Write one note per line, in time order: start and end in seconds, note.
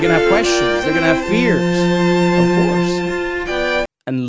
0.00 0.23 D4
0.00 0.83 F4
0.00 0.41 A4
0.00 0.43 F5
0.23 0.43 C4
0.42 0.83 A#3
0.42 0.81 D5
0.42 1.22 G5
0.81 1.23 C4
0.81 1.24 E4
0.81 3.45 C5
1.22 3.07 F3
1.22 3.86 F4
1.22 3.45 A5
3.07 3.48 F4
3.46 3.86 B3
3.46 3.86 D5
3.46 3.86 G5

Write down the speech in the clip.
going to have questions, they're going to have fears, of course. And